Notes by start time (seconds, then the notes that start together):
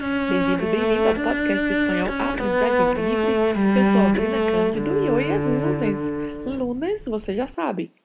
0.00 C#4
0.59 A3
1.16 D4
2.08 C#4
2.38 B3
2.96 A3
3.55 G3
4.17 A3
4.73 D3